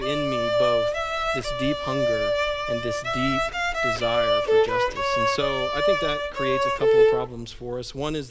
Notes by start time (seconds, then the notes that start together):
0.00 D5
0.94 E5
1.43 D5
3.04 E5
3.52 F5
3.74 E5
4.00 D5
4.46 A4
4.68 B4
4.95 C#5
5.38 D5
6.34 C#5
6.79 A4